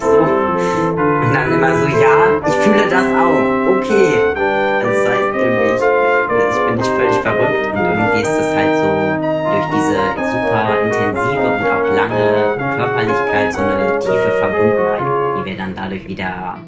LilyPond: <<
  \new Staff \with { instrumentName = "trumpet" } { \time 4/4 \tempo 4 = 124 a'2 b'2 | c''4 d''4 e''2 | fis''4 g''4 d''4 dis''4 | f''4 d''4 c''4 dis''4 |
f''4 g''2 ais''4~ | ais''4 gis''4 dis''4 f''4~ | f''8 fis''8 gis''8 fis''8 f''8 fis''8 gis''4 | fis''8 f''8 dis''2 cis''4 | }
  \new Staff \with { instrumentName = "horn" } { \time 4/4 e'4 a'2 gis'4 | a'4 g'2. | a'4 b'2 c''4~ | c''4 ais'8 gis'8 g'4 c''8 ais'8 |
gis'8 ais'2~ ais'8 dis''4 | ais'4 dis''8 cis''8 c''8 ais'8 gis'4 | ais'4 c''4 gis'2 | cis''2 c''4 gis'4 | }
  \new Staff \with { instrumentName = "trombone" } { \time 4/4 c'2 f'4 e'4~ | e'4 d'4 c'2~ | c'4 d'4 g'2 | f'2 dis'8 d'8 c'16 d'16 dis'8~ |
dis'8 d'8 dis'2~ dis'8 f'8 | fis'8 f'8 dis'4 gis'8 fis'8 f'8 dis'8 | cis'4 dis'4 cis'8 fis'8 f'8 dis'8 | cis'4 ais'4 gis'8 fis'8 f'4 | }
  \new Staff \with { instrumentName = "tuba" } { \time 4/4 a8 g8 f8 e8 d4 e4 | a4 b4 c'2 | a4 g2 c'8 ais8 | a4 ais8 b8 c'8 ais8 gis8 g8 |
f8 ais8 dis2. | dis'8 cis'8 c'8 ais8 gis4 cis'8 c'8 | ais4 gis4 cis4 cis'8 c'8 | ais8 gis8 fis4 gis4 cis4 | }
>>